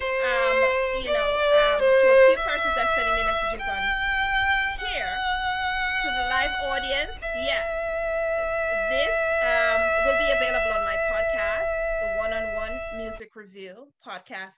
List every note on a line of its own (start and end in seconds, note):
0.00 1.03 C5
1.06 1.79 D5
1.79 2.36 C5
2.36 3.56 E5
3.58 4.77 G5
4.77 7.17 F#5
7.21 13.20 E5